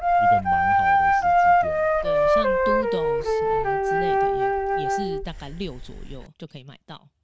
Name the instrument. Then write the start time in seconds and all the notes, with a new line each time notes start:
flute
0.00 F5
0.44 G5
1.22 F5
1.62 D#5
2.04 D5
2.43 C5
2.82 A#4
3.24 A4
3.63 G4